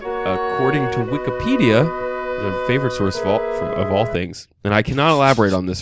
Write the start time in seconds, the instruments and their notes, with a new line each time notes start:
0.00 bassoon A#3, clarinet F#4, oboe C#5, flute F#5
1.06 bassoon B3, oboe B4, flute D#5
3.12 bassoon A#3, clarinet G#4, flute E5
3.66 bassoon G#3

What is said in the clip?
according to Wikipedia, the favorite source of all, for, of all things, and I cannot elaborate on this